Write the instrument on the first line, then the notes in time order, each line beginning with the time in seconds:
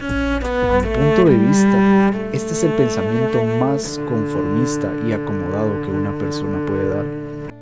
cello
0.00 C#4
0.41 B3
0.83 A3
1.28 G3
2.12 A3
3.85 D3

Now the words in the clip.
A mi punto de vista, este es el pensamiento más conformista y acomodado que una persona puede dar